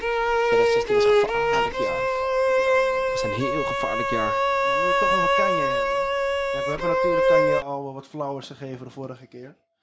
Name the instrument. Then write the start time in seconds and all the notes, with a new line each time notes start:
violin
0.00 A#4
0.87 G#4
1.28 A#4
1.72 C5
3.40 C#5
6.79 C5